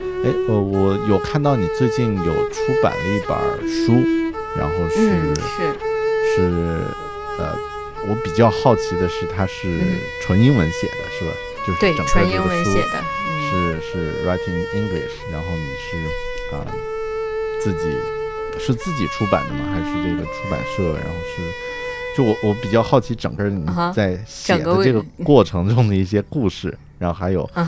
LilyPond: \new Staff \with { instrumentName = "viola" } { \time 4/4 \tempo 4 = 83 fis'4 gis'4 a'4 gis'8 a'8 | b'8 gis'8 e'4 a'4. gis'8 | a'4 gis'2 a'4~ | a'4 b'2. |
cis''4 dis''4 cis''4 ais'4~ | ais'4 b'2 a'4~ | a'2 cis''4 d'4 | c''4 b'2. | }